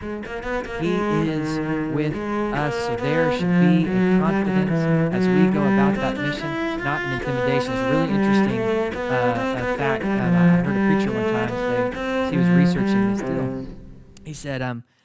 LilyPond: \new Staff \with { instrumentName = "cello" } { \time 4/4 \tempo 4 = 141 gis8 ais8 b8 ais8 gis4 dis4~ | dis4 gis4 ais4 b4 | f4 fis4 g8 fis8 e4 | fis4 g4 c'8 d'8 e'4 |
f'4 b4 c'4 g4 | a4 b4 c'8 b8 a8 g8 | f4 g4 a4 b4 | c'4 f4 g4 c4 | }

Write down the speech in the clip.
He is with us. So there should be a confidence as we go about that mission, not an intimidation. It's a really interesting uh, fact. Um, I, heard a preacher one time say, as he was researching this deal, he said, um,